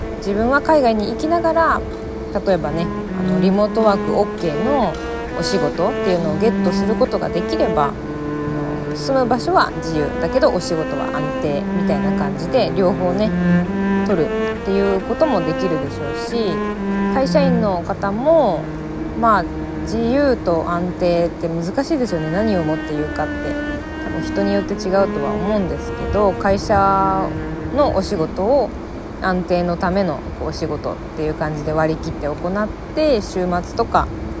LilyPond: \new Staff \with { instrumentName = "cello" } { \time 4/4 \tempo 4 = 68 a2. gis8 fis8 | gis4 a8 ais8 b8 a8 g4 | a4 d2 b4 | c'4 g4 c4 f8 g8 |
a8 ais8 c'4 ais8 gis8 g8 f8 | dis1~ | dis4 dis'4 d'4 dis'4 | gis4 ais4 dis2 | }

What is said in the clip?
自分は海外に行きながら例えばね あのリモートワーク OK の お仕事っていうのをゲットすることができればあの住む場所は自由だけどお仕事は安定みたいな感じで両方ね取るっていうこともできるでしょうし会社員の方もまあ自由と安定って難しいですよね。何をもって言うかって。多分人によって違うとは思うんですけど会社のお仕事を安定のためのお仕事っていう感じで割り切って行って週末とか